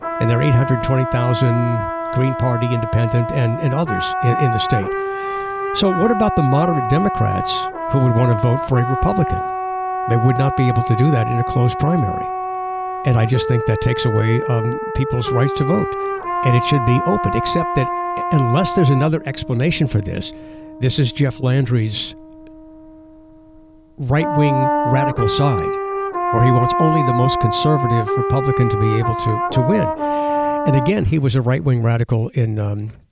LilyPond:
\new Staff \with { instrumentName = "trombone" } { \time 4/4 \tempo 4 = 62 e'1 | fis'4 g'4 fis'2 | e'4 fis'2.~ | fis'4.~ fis'16 a'2 g'16~ |
g'8. f'2. dis'16~ | dis'1~ | dis'4 d'4 g'4 f'4~ | f'4 g'4 f'8 dis'8 d'4 | }